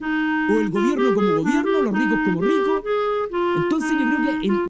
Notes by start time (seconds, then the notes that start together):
0.00 D#4
0.72 F4
0.95 G4
1.17 G#4
1.42 D4
1.63 G4
1.90 D#4
2.37 G4
2.82 G#4
3.29 F4
3.76 D#4
4.45 F4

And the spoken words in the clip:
o el gobierno como gobierno, los ricos como ricos. Entonces yo creo que el